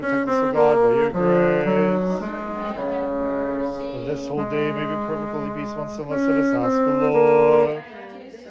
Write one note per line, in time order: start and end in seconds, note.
0.01 0.26 C#4
0.26 0.54 C4
0.54 1.09 A#3
1.13 1.65 F3
1.65 2.19 F#3
2.19 2.74 G#3
2.75 4.36 C#3
4.36 6.01 G#3
6.09 6.61 C#4
6.61 7.12 C4
7.12 7.67 A#3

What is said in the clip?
protect us, O God, by your grace. Lord, have mercy. That this whole day may be perfectly peaceful and sinless, let us ask the Lord.